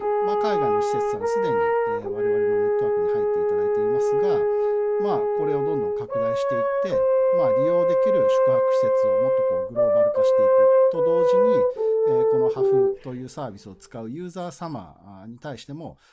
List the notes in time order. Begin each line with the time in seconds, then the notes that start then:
0.00 G#4
1.20 A#4
2.04 G#4
6.08 C#5
6.90 C5
9.75 D5
10.14 C5
10.93 B4
11.76 A4
12.56 G4